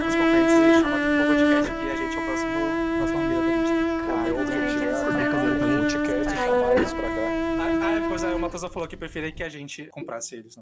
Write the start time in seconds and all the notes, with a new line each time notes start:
0.00 E4
0.82 D4
1.67 E4
4.35 D4
6.36 B3
6.83 E4